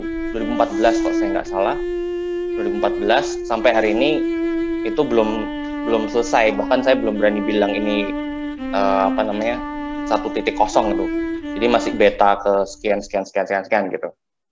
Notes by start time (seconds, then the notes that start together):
0.00 E4
0.38 D4
0.70 E4
1.45 F4
3.56 E4
5.01 D4
6.44 C#4
7.14 D4
8.57 C4
9.29 D4
10.72 E4
11.42 D4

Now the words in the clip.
2014 kalau saya nggak salah. 2014 sampai hari ini itu belum belum selesai. Bahkan saya belum berani bilang ini uh, apa namanya satu titik kosong itu. Jadi masih beta ke sekian sekian sekian sekian sekian gitu.